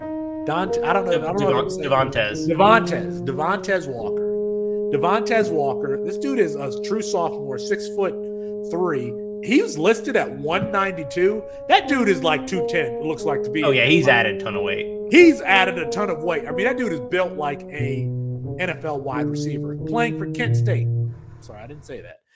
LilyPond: \new Staff \with { instrumentName = "tuba" } { \time 4/4 \tempo 4 = 91 dis'4 ais4 gis8 fis8 cis8 dis8 | f4 fis4 gis2~ | gis1~ | gis1 |
cis'2 c'4 ais4 | gis4 g4 gis4 cis'8 b8 | ais4 b4 fis4 b,4 | cis4 d4 dis4 ais,4 | }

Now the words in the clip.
Don, I don't know. I don't Devon, know. Devontae. Devontae. Devontae Walker. Devontae mm. Walker. This dude is a true sophomore, six foot three. He was listed at 192. That dude is like 210. It looks like to be. Oh yeah, he's added a ton of weight. He's added a ton of weight. I mean, that dude is built like a NFL wide receiver playing for Kent State. Sorry, I didn't say that.